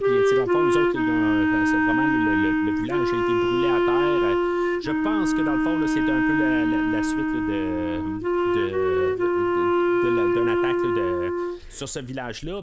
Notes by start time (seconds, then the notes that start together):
0.00 G4
0.46 F4
0.94 D#4
2.88 F4
4.83 D#4
8.21 F4
8.69 F#4
9.17 F4